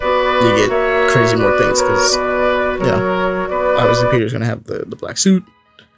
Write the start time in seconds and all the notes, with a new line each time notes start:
0.00 B3 F#4 B4 D5
0.68 A#3 C#5 E5
1.37 B3 B4 D5
1.76 A#4 C#5
2.06 B2 B4 D5
2.78 F#3 A#4 C#5
3.48 B3 B4 D5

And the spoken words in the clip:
you get crazy more things because, you know, obviously Peter's gonna have the the black suit,